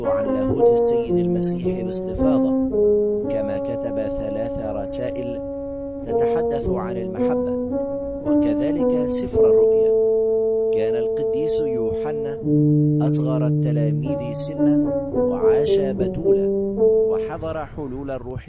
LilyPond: \new Staff \with { instrumentName = "tuba" } { \time 4/4 \tempo 4 = 111 cis'8 c'8 ais4 f4 fis4 | c'4 gis4 cis'2~ | cis'2.~ cis'16 ais8.~ | ais16 fis4 b4 cis'4 d'8.~ |
d'16 b4 a2~ a8.~ | a2. d4~ | d2 cis'4 d'8 cis'8 | b8 a8 g8 fis8 g4 a4 | }